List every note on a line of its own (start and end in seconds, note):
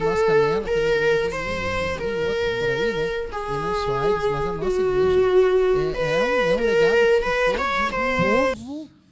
0.00 0.64 A4
0.66 1.32 A#4
1.32 1.98 C5
1.99 3.31 A#4
3.32 4.61 G#4
4.61 5.93 F#4
5.93 6.58 B4
6.58 7.22 A#4
7.22 7.55 B4
7.58 7.91 C#5
7.91 8.54 C5